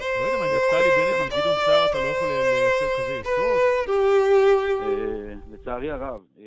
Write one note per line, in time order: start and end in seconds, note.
0.00 1.29 C5
1.30 1.93 D5
1.93 3.22 C5
3.24 3.86 B4
3.86 5.15 G4